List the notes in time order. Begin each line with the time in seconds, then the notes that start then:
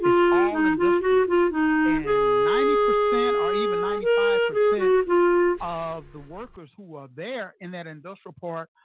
0.00 F4
0.50 D#4
0.77 F4
1.00 F#4
1.27 F4
1.50 D#4
2.03 G#4
4.02 A#4
4.52 G#4
4.77 F#4
5.06 F4